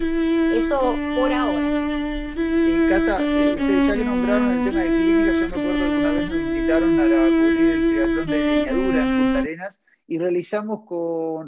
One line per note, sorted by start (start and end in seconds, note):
0.00 0.78 E4
0.81 2.36 D4
2.36 3.15 E4
3.17 3.57 D4
3.57 3.93 C#4
3.93 4.71 B3
4.71 5.50 E4
5.55 6.30 D4
6.30 8.27 E4
8.27 8.67 D4
8.68 9.46 C4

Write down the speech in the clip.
Eso por ahora. Eh, Cata, eh, ustedes ya que nombraron el tema de clínica, yo me acuerdo alguna vez nos invitaron a, cubrir el triatlón de Leñadura en Punta Arenas y realizamos con